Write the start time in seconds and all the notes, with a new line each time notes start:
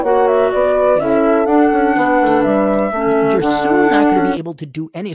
0.00 A#3 F#4 C#5 F#5
0.27 E5
0.51 B3 B4 D5
0.98 C#4 E4 A4 E5
1.45 D4 F#5
1.72 C#4
1.95 B3 B4
2.21 A3
2.42 G3 E5
2.91 A3 C#4 A4
3.39 D3 D4 F#5
3.89 D4
4.13 C#4